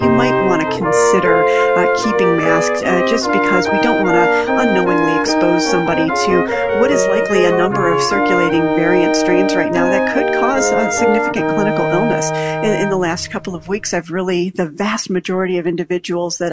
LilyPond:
<<
  \new Staff \with { instrumentName = "trumpet" } { \time 4/4 \tempo 4 = 148 c''2 d''4 f''4~ | f''4 d''2 dis''4 | f''4 g''4 f''4 g''4 | gis''4 g''2 f''8 dis''8 |
f''8 fis''8 dis''2 cis''4 | f''4 g''2. | gis''4 g''4 f''2 | g''1 | }
  \new Staff \with { instrumentName = "horn" } { \time 4/4 g'4. a'8 ais'4 c''4~ | c''4 ais'4 d''4 c''4 | ais'1~ | ais'2. gis'4 |
cis''2 c''4 gis'4 | ais'1 | c''4 g'4 c''4 ais'4~ | ais'1 | }
  \new Staff \with { instrumentName = "trombone" } { \time 4/4 dis'2 f'2~ | f'4. g'8 gis'4 g'4 | f'4 dis'4 d'4 dis'4 | f'4 dis'4 cis'8 dis'8 f'4 |
ais'2 gis'8 fis'8 f'4~ | f'4 dis'2.~ | dis'2. d'4 | dis'1 | }
  \new Staff \with { instrumentName = "tuba" } { \time 4/4 c4 c'4 ais4 a4~ | a4 ais4 b4 c'4 | d'4 dis'4 ais4 c'4 | d'4 dis'4 ais8 c'8 cis'8 c'8 |
ais8 gis8 fis4 gis4 cis4 | d'4 dis'2 d'4 | c'4 ais4 gis4 ais4 | dis1 | }
>>